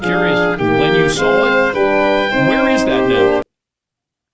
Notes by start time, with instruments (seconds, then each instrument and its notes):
0.00 tuba F3, horn D4, violin G#4, oboe F5
0.56 tuba D#3, horn A#3, violin G4, oboe G5
1.15 tuba G#3, horn C4, violin C5, oboe F5
1.72 tuba G3, horn D4, violin B4, oboe G5
2.26 tuba C4, horn D#4, violin C5
2.85 violin G4, oboe C5
3.13 tuba A#3, horn D4